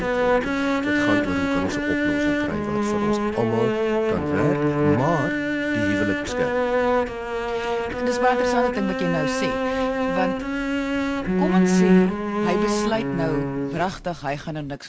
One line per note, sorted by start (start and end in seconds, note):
0.00 0.42 B3
0.44 0.83 C#4
0.83 1.24 D4
1.24 1.66 C#4
1.71 2.50 D4
2.50 3.33 G#3
3.33 4.16 A3
4.16 4.99 D3
4.99 6.24 D4
6.27 7.06 B3
7.06 7.90 A#3
7.92 8.74 B3
8.74 10.41 C4
10.41 11.24 C#4
11.26 12.08 F#3
12.08 12.92 G#3
12.92 13.75 C#3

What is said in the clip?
moet word nie. Dit gaan oor hoe kan ons 'n oplossing kry wat vir ons almal kan werk, maar die huwelik beskerm. Dis baie interessante ding wat jy nou sê, want kom ons sê hy besluit nou wragtig hy gaan nou niks